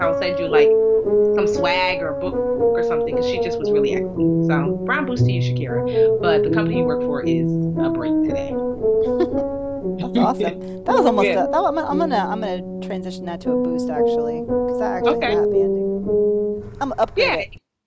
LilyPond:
\new Staff \with { instrumentName = "tuba" } { \time 4/4 \tempo 4 = 116 cis'4 a4 gis4 cis'4~ | cis'8 b8 ais4 b8 ais8 gis8 fis8 | e4 fis4 b,4 b8 a8 | gis8 e8 b4 e4 e'8 dis'8 |
cis'8 b8 a8 b8 cis'4 fis4~ | fis4 b4 cis'4 fis4~ | fis2 b4 ais4 | b4 ais8 gis8 g4 gis4 | }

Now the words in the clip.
I will send you like some swag or a book or something because she just was really excellent. So brown boost to you, Shakira. But the company you work for is a break today. That's awesome. That was almost Yeah. a, that. I'm, I'm gonna I'm gonna transition that to a boost actually because that actually had a happy ending. I'm upgrade Yeah, it.